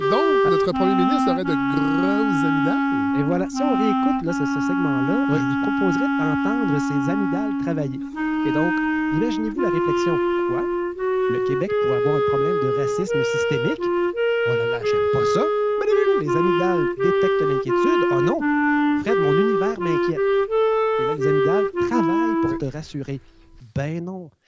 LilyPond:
\new Staff \with { instrumentName = "clarinet" } { \time 4/4 \tempo 4 = 85 g'4 c'4 cis'2~ | cis'4 c'4 cis'2~ | cis'2.~ cis'8 dis'8~ | dis'4. f'2 fis'8~ |
fis'8 gis'2 ais'4 f'8 | ais'4 gis'4. g'8 f'4 | g'4 f'4 d'4 g'4 | f'8 g'8 a'4 g'8. f'16 e'4 | }